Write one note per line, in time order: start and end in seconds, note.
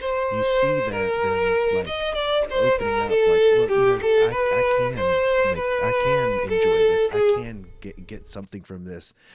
0.00 0.91 C5
0.91 1.84 A#4
1.86 2.14 D#5
2.14 2.45 D5
2.50 2.78 C5
2.78 3.09 A#4
3.09 3.69 A4
3.69 4.00 G4
4.01 4.31 A4
4.31 4.93 B4
4.97 5.55 C5
5.55 6.48 B4
6.49 7.10 A4
7.12 7.43 G#4